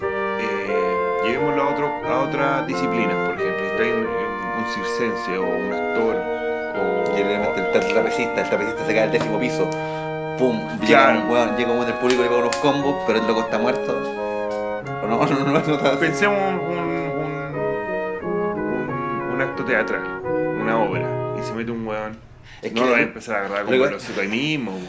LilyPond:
<<
  \new Staff \with { instrumentName = "trumpet" } { \time 4/4 \tempo 4 = 89 d''4 f''2 g''4 | f''4 dis''4 d''2 | dis''8 f''8 fis''4 f''2~ | f''4 g''2. |
ais''4 gis''2 ais''4 | gis''4. fis''8 f''2~ | f''2 dis''4 cis''8 b'8 | cis''8 b'8 ais'4 b'4 gis'4 | }
  \new Staff \with { instrumentName = "horn" } { \time 4/4 ais'4 c''4 ais'2 | a'4 ais'2. | gis'4 ais'4 b'4 ais'4~ | ais'1 |
dis''2 cis''2~ | cis''4 c''4 gis'2~ | gis'2 b'8 ais'8 gis'8 fis'8 | f'4 fis'2. | }
  \new Staff \with { instrumentName = "trombone" } { \time 4/4 g'4 f'4 d'4 dis'8 d'8 | c'4 g'4 f'2 | dis'1 | d'4 dis'2. |
fis'2 f'4 fis'8 f'8 | dis'8 cis'8 dis'4 cis'2~ | cis'2 dis'4 gis4 | cis'2 b8 cis'8 dis'4 | }
  \new Staff \with { instrumentName = "tuba" } { \time 4/4 g4 a4 ais4 dis4 | f4 g8 a8 ais2 | b4 ais4 gis4 ais4~ | ais4 dis2. |
dis'4 b4 cis'4 fis4 | gis2 cis2~ | cis4 cis'4 gis8 fis8 f8 dis8 | cis4 fis4 dis4 b,4 | }
>>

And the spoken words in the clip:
eh, llevémoslo a otro a otras disciplinas, por ejemplo, si está en, en un circense o un actor o Y el, o- el trapecista, el trapecista se cae al décimo piso. Pum, llega, Claro. un, weón, llega un del público y le pega unos combos, pero el loco está muerto. ¿O no? No, no, no, Pensemos un, un, un, acto teatral, una obra, y se mete un weón. Es no que- lo va a empezar a agarrar como los mismo.